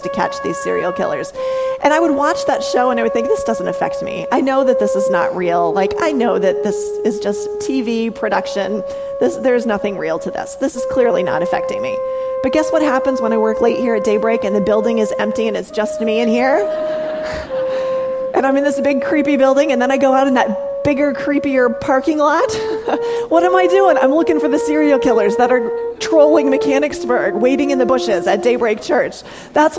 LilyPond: \new Staff \with { instrumentName = "horn" } { \time 4/4 \tempo 4 = 67 cis''4. c''8 cis''2~ | cis''4 c''4 gis'2~ | gis'4 cis''2. | c''1~ |
c''4. dis''2 c''8~ | c''8 cis''2.~ cis''8~ | cis''4 a'8 ais'8 c''4 ais'4~ | ais'4 a'4 f'2 | }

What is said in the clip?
to catch these serial killers. And I would watch that show and I would think, this doesn't affect me. I know that this is not real. Like, I know that this is just TV production. This, there's nothing real to this. This is clearly not affecting me. But guess what happens when I work late here at Daybreak and the building is empty and it's just me in here? and I'm in this big creepy building, and then I go out in that bigger, creepier parking lot? what am I doing? I'm looking for the serial killers that are trolling Mechanicsburg, waiting in the bushes at Daybreak Church. That's